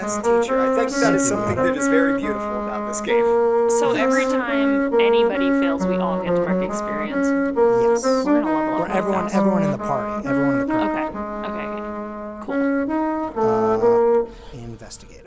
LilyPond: \new Staff \with { instrumentName = "bassoon" } { \time 4/4 \tempo 4 = 135 gis8 ais8 c'4 cis'4 gis8 c'8 | cis'4 gis2 ais4~ | ais4 c'4 cis'4 ais4 | cis'4 fis4 f8 fis8 gis4 |
cis'4 ais4 c'8 d'8 dis'4 | gis4 g4 gis4 cis'4 | dis'4 gis2. | cis'4 dis'4 a4 ais4 | }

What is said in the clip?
best teacher. I think that Thank is you, something that is very beautiful about this game. So every time anybody fails, we all get to mark experience. Yes. We're gonna level up. Where really everyone fast. everyone in the party, everyone in the current Okay. Okay. Okay. Cool. Uh, Investigate.